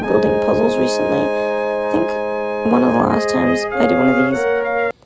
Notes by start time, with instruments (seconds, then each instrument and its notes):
0.00 tuba G#3, trombone D#4, horn C5, trumpet G#5
3.08 trombone G#4, trumpet D#5
3.71 tuba C#4, horn C#5, trumpet F5
4.00 tuba C4
4.31 tuba A#3, trombone A#4, trumpet F#5
4.63 trumpet F5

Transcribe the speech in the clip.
building puzzles recently. I think one of the last times I did one of these,